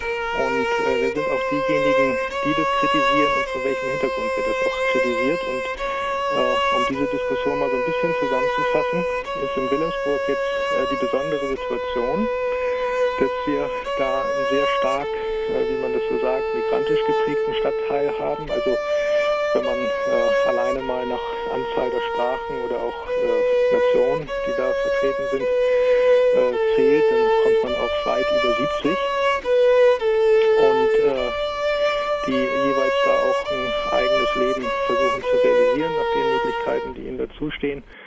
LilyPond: \new Staff \with { instrumentName = "violin" } { \time 4/4 \tempo 4 = 52 ais'4 c''4 cis''4 c''4~ | c''4 cis''4 b'2 | cis''2 b'2 | cis''4 a'2. |
d''4 cis''4 ais'2 | b'4 cis''4 b'4 a'4 | d''4 cis''8 b'8 a'4 d''4 | cis''4 d''4 cis''8 b'8 ais'4 | }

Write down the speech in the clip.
Und äh, wer sind auch diejenigen, die das kritisieren und vor welchem Hintergrund wird das auch kritisiert? Und äh, um diese Diskussion mal so ein bisschen zusammenzufassen, ist in Wilhelmsburg jetzt äh, die besondere Situation, dass wir da einen sehr stark, äh, wie man das so sagt, migrantisch geprägten Stadtteil haben. Also wenn man äh, alleine mal nach Anzahl der Sprachen oder auch äh, Nationen, die da vertreten sind, äh, zählt, dann kommt man auf weit über 70 und äh, die jeweils da auch ein eigenes Leben versuchen zu realisieren nach den Möglichkeiten, die ihnen dazustehen.